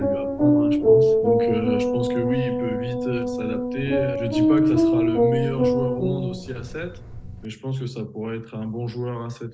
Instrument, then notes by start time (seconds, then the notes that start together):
tuba
0.00 C#4
0.38 D4
0.83 A3
1.23 A#3
1.64 B3
3.89 C#4
4.31 D#4
4.74 E4
5.14 A#3
5.58 B3
5.99 F#3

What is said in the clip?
lui apprendre, hein, je pense. Donc euh, je pense que oui, il peut vite s'adapter. Je dis pas que ça sera le meilleur joueur au monde aussi à 7, mais je pense que ça pourrait être un bon joueur à 7.